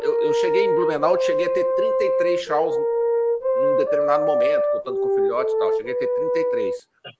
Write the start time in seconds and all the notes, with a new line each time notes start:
0.00 A#4
0.99 C5
2.46 A#4
3.41 C5
3.86 D5
4.85 G4
5.34 A4
5.84 B4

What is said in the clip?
Eu, eu cheguei em Blumenau, cheguei a ter 33 chaus num determinado momento, contando com filhote e tal. Cheguei a ter 33.